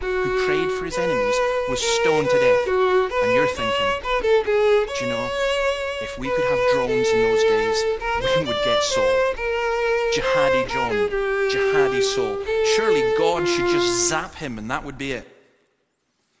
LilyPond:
\new Staff \with { instrumentName = "violin" } { \time 4/4 \tempo 4 = 135 fis'2 b'2 | ais'4 b'4 fis'4 b'4 | cis''4 b'8 a'8 gis'4 cis''4~ | cis''2 b'4. a'8~ |
a'2 ais'8 c''8 d''4 | c''4 ais'2 c''4 | ais'8 gis'8 g'2. | a'2 f'2 | }